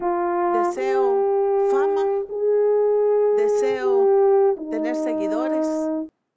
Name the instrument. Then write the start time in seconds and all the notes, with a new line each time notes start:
horn
0.00 F4
0.76 G4
2.29 G#4
3.80 G4
4.56 D#4